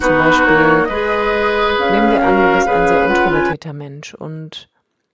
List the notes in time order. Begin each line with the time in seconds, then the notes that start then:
0.00 B3 D#4 F#4 B4
0.44 A#3 C#5
0.84 G#3 B4 D#5
0.90 G#4
1.78 C#4 F5
2.21 F#4 A#4
2.65 C#3 G#4 B4
3.07 F4 F#5
3.32 G#5